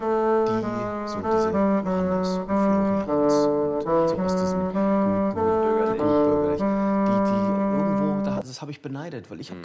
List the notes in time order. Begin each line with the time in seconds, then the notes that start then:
0.00 A3
0.61 G#3
1.22 A3
1.51 G3
1.83 F#3
2.47 G3
3.06 D3
3.85 E3
4.16 F#3
4.73 G3
5.34 A3
5.96 D3
6.58 G3